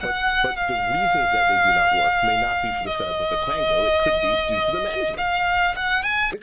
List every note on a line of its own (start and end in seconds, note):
0.00 0.56 F#5
0.56 2.86 F5
2.86 5.17 D#5
5.17 5.75 F5
5.75 6.03 F#5
6.03 6.31 G#5